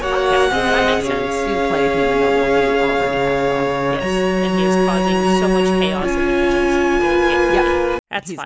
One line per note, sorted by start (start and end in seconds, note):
0.00 0.50 A#3
0.00 0.51 F#4
0.00 0.50 C#5
0.00 1.02 F#5
0.50 1.00 C4
0.50 4.01 G#4
0.50 1.02 D#5
1.00 3.00 C#4
1.00 6.99 C#5
1.00 3.99 F5
3.00 4.00 C#3
3.99 6.01 F#3
3.99 6.00 F#4
3.99 5.99 A#5
6.00 7.00 C#4
6.00 7.99 F4
6.00 7.99 G#5
6.99 7.99 A#3
6.99 7.99 B4